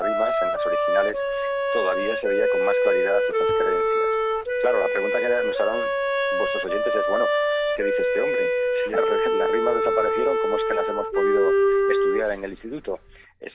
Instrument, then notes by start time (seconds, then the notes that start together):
clarinet
0.00 E5
0.56 D5
1.13 C#5
2.22 B4
3.31 A4
4.45 B4
5.55 C#5
6.67 D5
7.78 B4
8.91 A4
11.12 G4